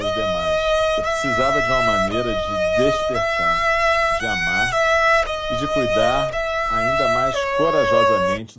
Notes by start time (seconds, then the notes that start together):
0.00 D#5
1.04 E5
2.11 D#5
3.14 E5
4.20 F#5
4.72 E5
5.26 D#5
6.33 E5
7.34 C#5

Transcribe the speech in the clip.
os demais. Eu precisava de uma maneira de despertar, de amar e de cuidar ainda mais corajosamente